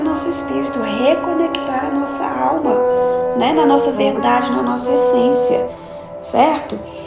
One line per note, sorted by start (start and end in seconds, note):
0.00 2.62 C#4
2.62 3.49 B3
3.52 3.93 A#3
3.93 4.15 G#3
4.16 4.82 C#4
4.82 5.69 B3